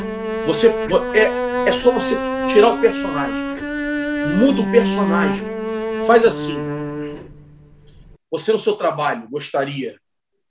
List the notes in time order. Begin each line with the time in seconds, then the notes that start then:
0.00 A3
0.90 B3
1.81 C4
2.67 C#4
3.59 D4
4.49 G3
5.39 A3
6.25 D3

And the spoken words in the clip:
Você é, é só você tirar o personagem, muda o personagem, faz assim. Você no seu trabalho gostaria